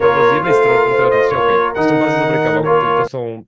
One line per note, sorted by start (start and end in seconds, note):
0.00 0.42 A#3
0.00 1.76 F4
0.00 0.42 A#4
0.00 0.43 C#5
0.43 1.35 A3
0.43 0.67 C5
0.43 1.09 F5
0.67 0.89 A#4
0.90 1.34 C5
1.10 1.29 D#5
1.29 1.76 A#3
1.29 1.73 C#5
1.35 3.08 A#4
1.74 2.64 D#3
1.74 2.64 D#4
1.74 2.62 F#5
2.63 3.08 A#3
2.63 3.08 F4
2.63 3.07 C#5